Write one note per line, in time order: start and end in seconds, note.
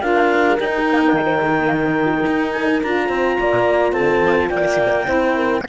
0.00 0.58 D4
0.00 0.56 F4
0.00 3.06 A#4
0.00 0.56 F5
0.59 2.81 D#4
0.59 1.13 D#4
0.59 2.52 G5
1.13 2.25 D#3
2.26 2.82 D#4
2.52 2.80 G#5
2.81 3.09 D4
2.81 5.04 F4
2.81 3.93 A#5
3.06 3.37 C4
3.06 3.34 C5
3.39 3.92 A#3
3.39 3.92 D5
3.92 4.48 C4
3.92 4.48 A4
3.92 4.49 A5
4.49 5.07 A#3
4.49 5.05 D5
4.49 5.61 G5
5.04 5.61 C4
5.04 5.60 E4
5.04 5.34 C5
5.35 5.61 A#4